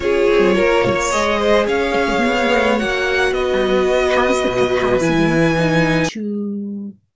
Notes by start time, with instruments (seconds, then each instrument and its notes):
0.00 cello C#4, viola F4, violin G#4 C#5
0.30 cello C4
0.55 cello A#3, violin A#4
0.83 violin C#5
1.11 cello G#3, viola G#4, violin D#5
1.38 violin C5
1.66 cello C#4, violin C#5 F5
2.25 cello B3
2.78 cello A#3, viola F#4, violin F#5
3.31 cello B3, violin B4 D#5
4.47 cello B2
4.99 cello E3, viola E4, violin G#5
5.57 viola D#4